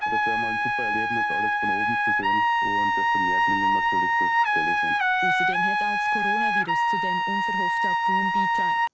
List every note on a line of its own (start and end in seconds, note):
0.00 2.22 G#5
2.22 4.44 A#5
4.45 5.00 G#5
5.00 5.52 F#5
5.52 6.63 G#5
6.67 8.87 A#5